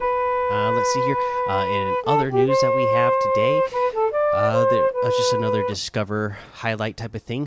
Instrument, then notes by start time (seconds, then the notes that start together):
saxophone
0.00 B4
2.04 A4
2.28 G4
2.47 C5
3.71 B4
3.92 A4
4.11 D5
4.51 C5
4.92 B4